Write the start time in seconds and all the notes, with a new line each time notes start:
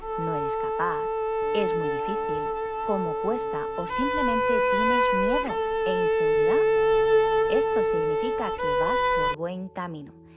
0.00 A4
3.89 B4
5.48 A4
8.58 B4